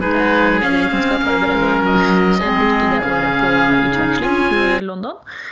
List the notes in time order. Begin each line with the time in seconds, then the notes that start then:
0.00 G#3 D#4 G#4 B4
0.60 C#4 F5
0.91 C4
1.21 A#3 A#4
1.52 G#3
1.81 F#3 D#5
2.39 G#3 C4 G#4
3.01 C#3 C#4 F5
3.91 D#4
4.20 C#4 F4 G#5
4.54 C4